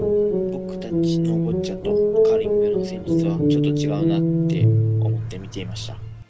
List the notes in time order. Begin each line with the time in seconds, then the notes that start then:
0.00 G#3
0.31 F#3
0.90 E3
1.51 F#3
1.85 G#3
2.13 A3
2.44 G#3
2.72 F#3
3.07 E3
3.38 D3
3.97 E3
4.59 A2